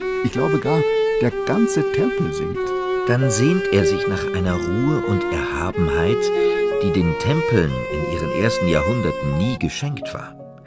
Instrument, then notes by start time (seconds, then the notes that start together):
violin
0.00 F#4
0.33 G4
0.63 A4
1.30 G4
2.54 F#4
3.18 G4
4.49 F4
5.72 G#4
7.00 A#4
7.68 C5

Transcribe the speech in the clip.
Ich glaube gar, der ganze Tempel singt. Dann sehnt er sich nach einer Ruhe und Erhabenheit, die den Tempeln in ihren ersten Jahrhunderten nie geschenkt war.